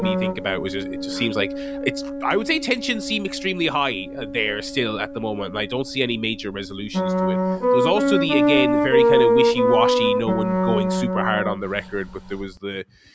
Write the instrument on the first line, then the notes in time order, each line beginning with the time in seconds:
bassoon
0.00 F#3
0.32 C#4
6.93 F#3
7.59 B3
7.93 C#4
8.27 D4
8.89 A#3
9.54 B3
10.26 F#3